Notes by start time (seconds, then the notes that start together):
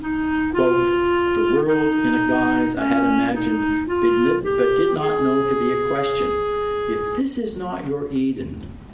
0.00 D#4
0.53 F4
1.65 D#4
2.76 C#4
3.32 D#4
3.86 F4
4.42 G4
4.99 G#4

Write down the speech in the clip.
Quote, the world in a guise I had imagined, but did not know to be a question. If this is not your Eden,